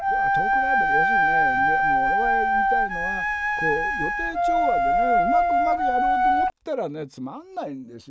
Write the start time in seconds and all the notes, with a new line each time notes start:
0.00 G5
2.88 G#5
4.33 F5
5.77 F#5